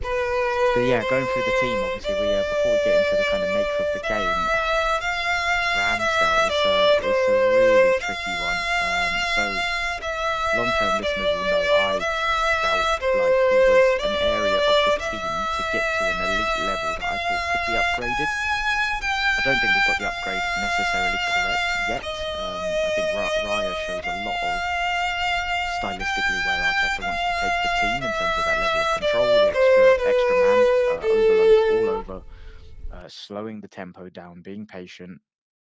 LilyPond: \new Staff \with { instrumentName = "violin" } { \time 4/4 \tempo 4 = 60 b'4 c''4 d''2 | e''4 f''4 e''8 d''8 c''4 | f''2 e''4 d''4 | e''4 c''4 d''4 e''4~ |
e''4 f''4 gis''4 g''4 | f''2 dis''2 | f''2 g''4 f''4 | e''4 d''8 c''8 b'4 a'4 | }